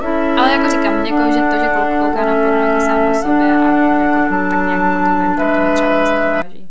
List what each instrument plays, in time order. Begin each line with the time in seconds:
0.00 bassoon C#4, clarinet E4, oboe A4, flute E5
1.08 bassoon D4, clarinet D4, flute F#5
2.13 bassoon A3, clarinet C#4, flute E5
3.21 bassoon D4, clarinet D4, flute F#5
4.29 bassoon F#3, flute A5
5.37 bassoon G#3, oboe B4, flute E5